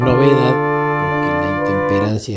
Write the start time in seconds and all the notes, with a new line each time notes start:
0.00 D3 F4 A4 D5
1.06 D4
1.57 B4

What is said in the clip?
novedad porque la intemperancia